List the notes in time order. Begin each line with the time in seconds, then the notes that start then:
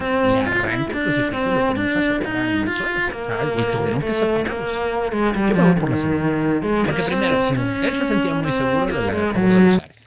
0.00 C4
0.45 F4
0.67 E4
0.93 D4
1.32 C4
1.76 D4
2.24 D#4
2.66 F4
3.11 A#3
4.01 A3
4.47 A#3
5.12 G#3
5.35 G3
5.54 F3
5.79 D#3
6.62 G#3
6.90 A#3
7.09 C4
7.55 C#4
8.44 C4
8.90 A#3
9.12 G#3
9.36 F#3